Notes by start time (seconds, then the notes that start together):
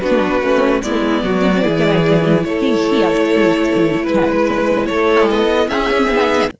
0.00 B3 D4 F#4 B4
0.41 A3 C#4
0.82 G#3 B3 E4 D5
1.22 F#3 F#4
1.61 E3 E4 G#4
2.43 A3 A4 C#5
4.03 G#3 B4
4.86 A3 A4 C#5
5.29 B3 D#5
5.68 C#4 G#4 E5
6.07 B3 D#4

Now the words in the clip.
Knappt. Du, är typ, du brukar verkligen inte helt ut ur character för dig. Ja, ja nej, men verkligen.